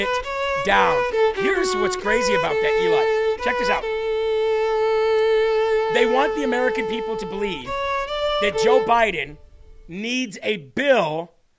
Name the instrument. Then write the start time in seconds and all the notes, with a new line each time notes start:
violin
0.00 B4
0.23 C#5
0.71 B4
1.12 A4
1.35 G4
1.55 F#4
2.04 B4
2.48 A4
3.38 B4
3.81 A4
7.65 C#5
8.07 D5
8.52 A4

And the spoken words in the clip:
it down. Here's what's crazy about that, Eli. Check this out. They want the American people to believe that Joe Biden needs a bill.